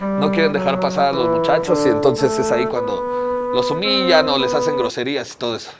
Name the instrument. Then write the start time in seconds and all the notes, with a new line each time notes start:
bassoon
0.00 G3
0.54 F#3
1.11 E3
1.65 D3
2.17 A3
2.73 B3
3.82 C4
4.36 B3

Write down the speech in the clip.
no quieren dejar pasar a los muchachos y entonces es ahí cuando los humillan o les hacen groserías y todo eso.